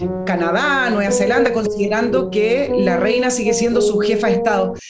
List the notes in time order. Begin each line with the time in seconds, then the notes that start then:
0.00 F#3
1.07 B3
1.32 A#3
1.57 G#3
2.11 F#3
2.67 B3
3.45 A#3
3.72 G#3
4.23 A#3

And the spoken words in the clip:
Canadá, Nueva Zelanda, considerando que la reina sigue siendo su jefa de Estado.